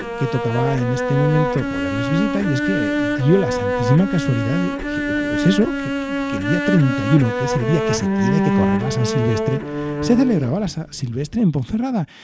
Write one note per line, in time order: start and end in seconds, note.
0.00 0.78 A#3
0.78 1.58 B3
1.59 2.39 C#4
2.43 3.19 D4
3.19 3.99 B3
3.99 4.79 C#4
4.82 5.62 D4
5.62 6.41 C#4
6.41 6.80 D4
6.80 7.20 C#4
7.20 7.60 B3
7.60 8.00 A3
8.00 8.80 G3
8.80 9.60 A3
9.61 10.41 D3